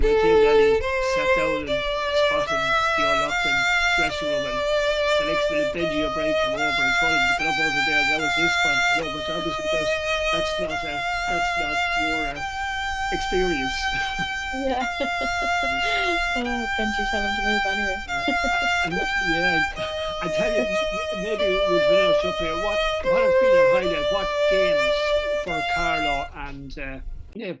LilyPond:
\new Staff \with { instrumentName = "violin" } { \time 4/4 \tempo 4 = 73 a'4 c''4 d''4 e''4 | f''4 d''2 dis''4 | f''4 g''4 f''4 dis''4~ | dis''4 f''2 g''4~ |
g''2 f''2 | g''2 f''4 g''4 | dis''2 d''4 dis''4 | c''4 d''2 f''4 | }